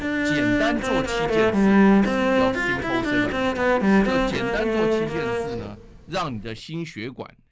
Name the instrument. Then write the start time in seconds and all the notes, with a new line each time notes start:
cello
0.00 D4
0.81 C4
1.05 A#3
1.29 A3
1.53 G3
2.05 C4
2.54 F4
2.82 E4
3.04 D4
3.31 C4
3.56 B3
3.81 G3
4.05 C4
4.35 A#3
4.58 A3
5.07 A#3